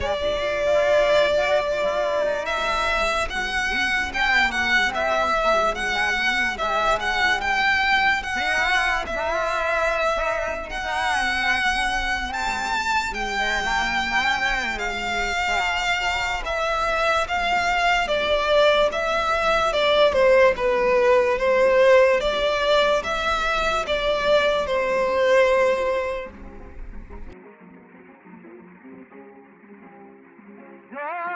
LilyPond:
\new Staff \with { instrumentName = "violin" } { \time 4/4 \tempo 4 = 73 d''2. e''4 | fis''4 g''8 fis''8 e''4 fis''4 | e''8 fis''8 g''4 fis''4 e''4~ | e''4 fis''2 a''4 |
g''2 f''2 | e''4 f''4 d''4 e''4 | d''8 c''8 b'4 c''4 d''4 | e''4 d''4 c''2 | }